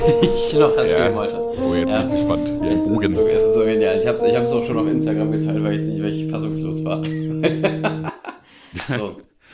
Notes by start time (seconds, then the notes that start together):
0.00 A#3
0.52 A3
1.04 A#3
1.57 C4
2.09 D4
2.60 D#4
3.14 A3
4.18 A#3
4.69 D#3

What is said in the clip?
die ich noch erzählen Ja. wollte. Oh, jetzt Ja. bin ich gespannt. Wie ein Es ist, Bogen. so, es ist so genial. Ich habe ich hab's auch schon auf Instagram geteilt, weil ich nicht, weil ich fassungslos war. so.